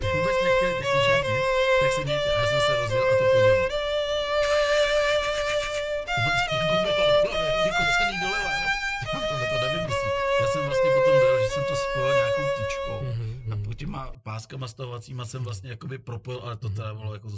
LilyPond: \new Staff \with { instrumentName = "violin" } { \time 4/4 \tempo 4 = 146 c''2 cis''4 c''4~ | c''4 d''2 c''4~ | c''4 d''2.~ | d''2~ d''8. f''4 dis''16~ |
dis''8. d''4 dis''4 f''4 g''16~ | g''2 dis''2 | cis''2 c''2 | cis''1 | }